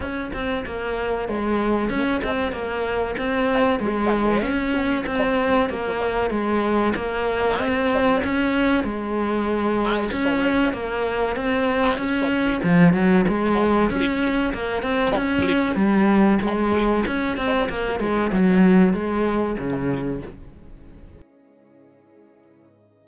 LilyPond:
\new Staff \with { instrumentName = "cello" } { \time 4/4 \tempo 4 = 95 cis'8 c'8 ais4 gis4 cis'8 c'8 | ais4 c'4 gis4 cis'4 | c'4 ais4 gis4 ais4 | c'4 cis'4 gis2 |
cis'4 ais4 c'4 cis'4 | f8 fis8 gis4 cis'4 ais8 c'8 | cis'4 g4 gis4 cis'8 c'8 | ais8 gis8 fis4 gis4 cis4 | }